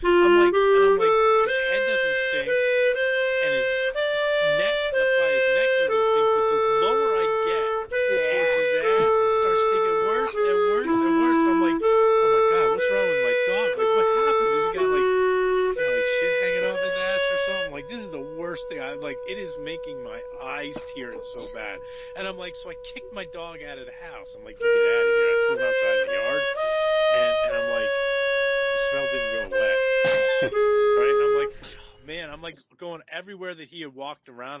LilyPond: \new Staff \with { instrumentName = "clarinet" } { \time 4/4 \tempo 4 = 61 f'8 g'8 a'8 c''4 b'8 c''4 | d''4 c''4 a'2 | b'4 a'4. gis'8 e'4 | a'4 b'4 a'4 fis'4 |
b'4 cis''4 b'2~ | b'1~ | b'4 ais'4 c''8 cis''8 dis''4 | cis''2 c''4 gis'4 | }